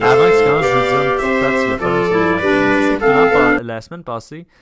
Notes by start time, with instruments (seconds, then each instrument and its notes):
0.00 tuba A3, clarinet A4, viola C5, trumpet F5
0.59 tuba B3, clarinet G4, viola D5
1.18 tuba C4, viola C5, trumpet E5
1.78 tuba F3, clarinet F4, viola A4, trumpet D5
2.10 clarinet E4
2.38 tuba G3, clarinet D4, viola B4
2.99 tuba A3, clarinet C4, viola A4, trumpet F5
3.30 tuba B3, clarinet D4